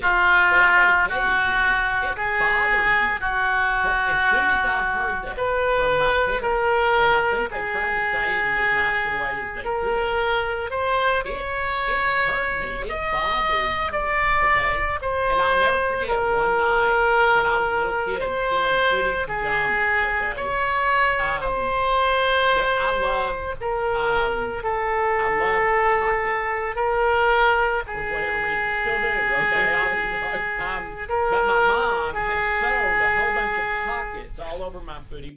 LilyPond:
\new Staff \with { instrumentName = "oboe" } { \time 4/4 \tempo 4 = 56 f'4 fis'4 gis'4 fis'4~ | fis'4 b'4 ais'4 gis'4~ | gis'4 ais'4 c''8 cis''4. | dis''4 d''4 c''4 ais'4~ |
ais'4 c''4 gis'4 cis''4 | c''2 ais'4 a'4~ | a'4 ais'4 gis'2~ | gis'4 ais'4 gis'2 | }